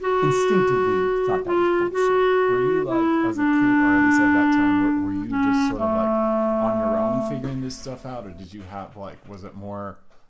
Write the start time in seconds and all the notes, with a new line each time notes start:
0.00 F#4
1.44 F4
1.90 F#4
2.86 E4
3.34 D4
5.27 C#4
5.76 A3